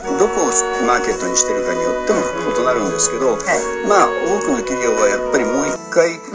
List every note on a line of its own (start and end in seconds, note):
0.00 1.17 A#3
0.00 2.32 F#4
0.00 1.18 C#5
0.00 1.15 F#5
1.17 2.30 B3
1.17 3.47 B4
1.17 2.32 D#5
2.30 3.45 E3
2.30 3.48 G#4
2.30 4.62 C#5
3.47 4.64 A#3
3.47 5.76 F#4
3.47 4.62 C#5
4.63 5.76 B3
4.63 5.21 B4
4.63 5.76 D#5
5.25 5.76 A#4